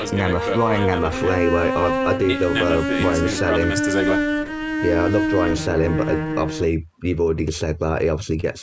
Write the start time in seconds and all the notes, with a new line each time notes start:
0.00 A#3
1.11 C4
2.21 C#4
3.35 D4
4.46 D#4
5.56 D#3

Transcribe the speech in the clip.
his gimmick, Nemeth, but Ryan Nemeth. yeah. Anyway, I, I do Nick love uh, Ryan his selling. Mr. Ziggler. Yeah, I love Ryan selling, but I, obviously you've already said that he obviously gets